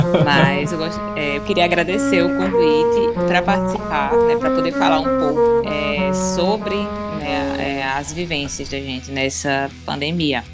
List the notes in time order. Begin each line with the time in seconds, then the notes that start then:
0.00 F3
0.30 F#3
0.63 G#3
1.87 C#4
2.50 A#3
3.14 F3
3.45 F#3
3.77 G#3
4.09 A#3
4.39 C4
4.70 C#4
5.03 C4
5.34 A#3
5.63 G#3
5.95 F#3
6.59 G#3
7.21 C#3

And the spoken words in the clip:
mas eu, gost... é, eu, queria agradecer o convite para participar, né? Para poder falar um pouco é, sobre né, é, as vivências da gente nessa pandemia.